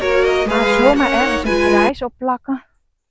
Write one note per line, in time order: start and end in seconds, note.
0.00 0.45 A#3
0.00 0.47 F#4
0.00 0.47 A#4
0.00 0.24 C#5
0.24 0.48 D#5
0.45 0.93 G#3
0.45 0.94 G#4
0.45 0.94 B4
0.45 0.95 F5
0.95 1.43 A#3
0.95 1.20 C#4
0.95 1.44 C#5
0.95 1.43 F#5
1.20 1.44 D#4
1.44 1.89 G#3
1.44 1.89 F4
1.44 1.89 B4
1.44 1.89 G#5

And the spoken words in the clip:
Maar zomaar ergens een prijs op plakken